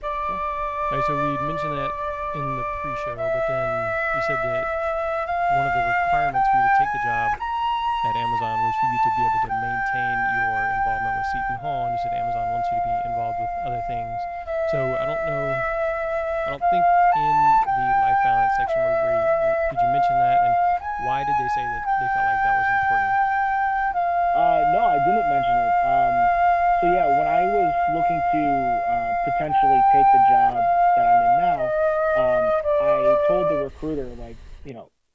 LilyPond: \new Staff \with { instrumentName = "flute" } { \time 4/4 \tempo 4 = 57 d''2. e''4~ | e''4 f''4 g''8 gis''8 ais''4 | a''4 g''2 f''4~ | f''4.~ f''16 e''2 f''16~ |
f''16 a''8 g''4 e''4 f''4 gis''16~ | gis''8. g''2 f''4~ f''16~ | f''1 | g''4 f''4 dis''4 d''4 | }